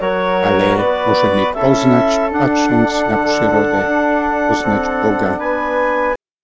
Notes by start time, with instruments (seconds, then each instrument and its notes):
0.00 bassoon F#3, trombone F#4, flute A#4, clarinet C#5
0.76 bassoon B3, flute B4, clarinet D5
1.53 bassoon C#4, trombone E4, flute A4, clarinet E5
2.30 trombone D4, bassoon D4, clarinet F#5
3.11 bassoon D3
3.84 bassoon D4
4.62 bassoon C4
5.38 bassoon B3, flute B4, clarinet G#5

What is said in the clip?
ale możemy poznać, patrząc na przyrodę, poznać Boga